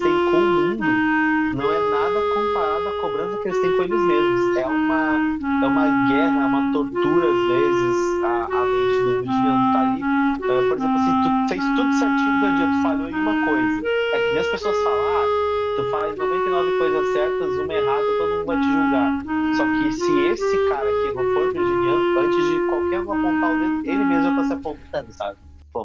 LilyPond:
\new Staff \with { instrumentName = "clarinet" } { \time 4/4 \tempo 4 = 78 f'4 dis'4 gis'2~ | gis'8 fis'8 f'4 dis'4 cis'4~ | cis'4 f'2 fis'4 | c'4 cis'8 fis'8 c'4 cis'4~ |
cis'4 dis'4 ais'4 gis'4~ | gis'4 fis'2 gis'4 | cis'4 dis'4 f'8 g'8 gis'8 fis'8 | f'2 dis'4 cis'4 | }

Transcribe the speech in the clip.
têm com o mundo não é nada comparado à cobrança que eles têm com eles mesmos. É uma, é uma guerra, é uma tortura, às vezes, a, a mente do virginiano. Tá ali Uh, por exemplo, assim, tu fez tudo certinho no teu dia, tu falhou em uma coisa. É que nem as pessoas falam, ah, tu faz 99 coisas certas, uma errada, todo mundo vai te julgar. Só que se esse cara que errou for virginiano, antes de qualquer um apontar o dedo, ele mesmo já tá se apontando, sabe? Pô,